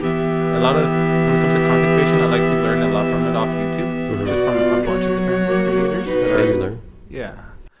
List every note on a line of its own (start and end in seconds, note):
0.00 4.25 E3
0.00 5.47 B3
0.00 4.24 G4
0.00 4.25 E5
4.25 4.86 B2
4.25 4.53 F#4
4.25 4.85 D5
4.53 4.83 F4
4.85 6.07 F#3
4.85 6.67 F#4
4.85 6.06 C#5
5.47 6.06 A#3
6.06 6.68 B2
6.06 6.66 D#4
6.06 6.67 B4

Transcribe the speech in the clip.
a lot of when it comes to content creation, I like to learn a lot from it off YouTube, Mhm. just from a bunch of different creators that yeah, are you learn. Yeah.